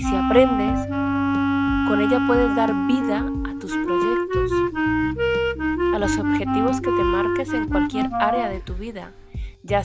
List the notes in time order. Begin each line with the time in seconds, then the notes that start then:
0.00 C4
0.87 C#4
3.66 D#4
3.84 F4
4.27 F#4
4.48 F4
4.71 D#4
5.15 A#4
5.56 D#4
5.76 F4
5.99 D#4
6.19 D4
6.41 C4
6.81 F4
7.44 D#4
7.67 D4
7.89 C4
8.08 A#3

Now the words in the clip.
si aprendes, con ella puedes dar vida a tus proyectos, a los objetivos que te marques en cualquier área de tu vida, ya